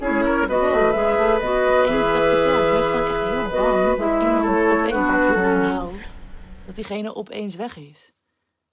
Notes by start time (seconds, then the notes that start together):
0.00 C#4 E4 G#4 C#5
0.24 A#4
0.48 B3 F#4 B4 D#5
0.72 A3
0.91 G#3 G#4 E5
1.17 A3
1.39 B3 F#4 D#5
1.85 E3 G#4 E5
3.49 B3 F#4 D#5
3.97 G#3 E4 E5
4.41 A3 A4 C#5
4.89 B3 D4 F#4 B4
5.31 F#3 C#4 A4